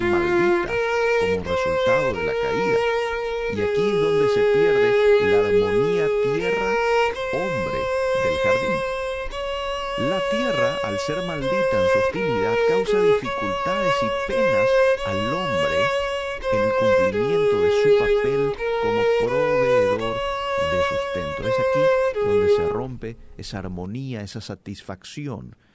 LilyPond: \new Staff \with { instrumentName = "violin" } { \time 4/4 \tempo 4 = 84 f'4 ais'4 c''4 ais'4~ | ais'4 gis'2.~ | gis'4 ais'4 c''2~ | c''4 cis''2. |
c''4 ais'4 gis'8 cis''4. | c''4 cis''2 c''4 | gis'2 ais'4 b'4 | cis''2 c''4 gis'4 | }